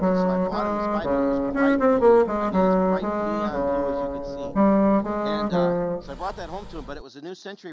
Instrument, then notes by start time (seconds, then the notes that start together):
bassoon
0.00 F#3
0.50 G#3
1.03 C#3
1.53 C#4
1.78 C4
2.00 A#3
2.26 G#3
2.52 F#3
3.01 G#3
3.50 C#3
4.54 G3
5.03 G#3
5.50 F3